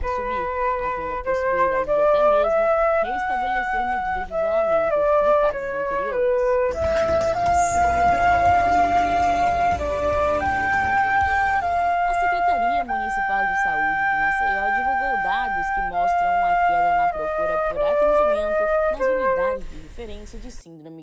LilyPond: \new Staff \with { instrumentName = "flute" } { \time 4/4 \tempo 4 = 98 b'2 c''4 d''4 | e''4 fis''2 e''4 | d''4 cis''4 b'4 e''4 | f''1 |
d''4 g''2 f''4~ | f''4 g''2.~ | g''2 f''2 | dis''4 d''4 dis''4 c''4 | }